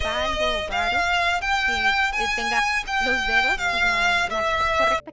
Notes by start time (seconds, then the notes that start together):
0.00 D#5
0.71 F5
1.41 G5
2.12 G#5
2.86 G5
3.57 F5
4.30 E5